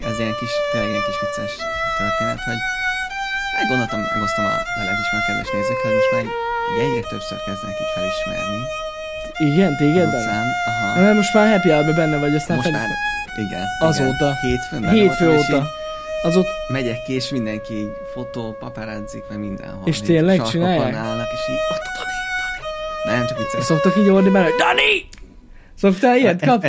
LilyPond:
\new Staff \with { instrumentName = "violin" } { \time 4/4 \tempo 4 = 77 d''2 e''4 fis''4 | g''4 e''4 f''4 c''4 | ais'4 dis''2. | f''1 |
gis''4 fis''2 f''4 | dis''2 cis''2~ | cis''2. dis''4 | fis''4 dis''4 cis''4 b'4 | }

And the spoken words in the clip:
Ez ilyen kis, tényleg ilyen kis vicces történet, hogy hát gondoltam, megosztom a veled is, meg a kedves nézőkkel, hogy most már egy, egy egyre többször kezdenek így felismerni. Igen, téged, az utcán. Aha. Na, mert most már happy hour benne vagy, aztán most felismer- már, igen. Azóta. Igen. Hétfőn benne Hétfő voltam, óta. Azóta megyek ki, és mindenki így fotó, paparazzik, meg mindenhol. És tényleg csinálják? állnak, és így, ott a Dani, Dani. Nem, csak viccelek. szoktak így ordni bele, hogy Dani! Szoktál ilyet E- kapni?